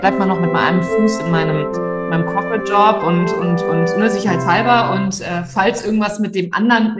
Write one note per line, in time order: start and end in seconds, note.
0.00 2.96 C4
0.00 0.41 C4
0.00 0.85 G4
0.00 1.72 E5
0.41 0.84 B3
0.87 1.29 A3
0.87 2.56 A4
1.30 1.71 G3
1.71 2.56 F3
1.71 2.99 D5
2.56 4.25 G3
2.56 5.10 G4
2.97 3.18 B3
2.97 3.39 C5
3.20 3.40 A3
3.39 4.24 B3
3.39 4.24 D5
4.24 5.10 C3
4.24 5.09 E4
4.24 5.12 C5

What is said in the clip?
bleib mal noch mit meinem Fuß in meinem meinem Corporate Job und und und ne, sicherheitshalber und äh, falls irgendwas mit dem anderen